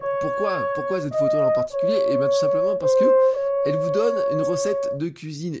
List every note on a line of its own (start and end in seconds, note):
0.00 1.10 C#5
1.11 1.67 D#5
1.70 2.81 C#5
2.81 3.33 C5
3.33 5.00 C#5